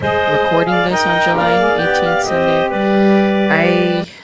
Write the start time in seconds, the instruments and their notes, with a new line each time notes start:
0.01 double bass G#3, saxophone G#4, clarinet C5 D#5
0.66 clarinet D5 F5
0.89 double bass D#4, saxophone A#4, clarinet D#5 G5
1.36 double bass A#3, clarinet D5 F5
1.57 saxophone G#4
1.77 double bass B3, saxophone G4, clarinet G5
2.04 clarinet F5
2.24 double bass C4, clarinet C5 D#5
2.69 double bass G3, clarinet B4 D5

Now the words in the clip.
recording this on July 18th, Sunday. I